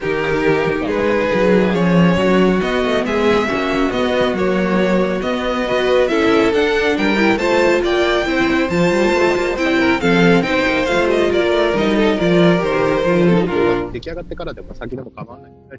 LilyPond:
<<
  \new Staff \with { instrumentName = "violin" } { \time 4/4 \tempo 4 = 138 ais'2 b'2 | cis''2 dis''4 e''4~ | e''4 dis''4 cis''2 | dis''2 e''4 fis''4 |
g''4 a''4 g''2 | a''2 g''4 f''4 | g''4 f''8 dis''8 d''4 dis''4 | d''4 c''2 ais'4 | }
  \new Staff \with { instrumentName = "violin" } { \time 4/4 g'2 gis'2~ | gis'4 fis'2 gis'4 | fis'1~ | fis'4 b'4 a'2 |
ais'4 c''4 d''4 c''4~ | c''2~ c''8 ais'8 a'4 | c''2 ais'4. a'8 | ais'2~ ais'8 a'8 f'4 | }
  \new Staff \with { instrumentName = "viola" } { \time 4/4 dis'1 | cis'2 b2 | cis'4 b4 ais2 | b4 fis'4 e'4 d'4~ |
d'8 e'8 f'2 e'4 | f'2 e'4 c'4 | dis'4 f'2 dis'4 | f'4 g'4 f'8. dis'16 d'4 | }
  \new Staff \with { instrumentName = "cello" } { \time 4/4 dis2 gis4 fis4 | f4 fis4 b8 a8 gis4 | ais4 b4 fis2 | b2 cis'4 d'4 |
g4 a4 ais4 c'4 | f8 g8 a8 ais8 c'4 f4 | c'8 ais8 a4 ais8 a8 g4 | f4 dis4 f4 ais,4 | }
>>